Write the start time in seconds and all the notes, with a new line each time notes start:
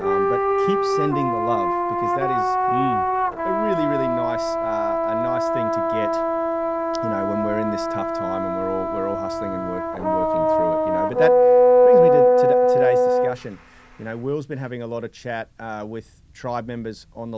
0.00 G4
1.11 F4
2.20 F#4
3.32 E4
10.02 D#4
11.12 B3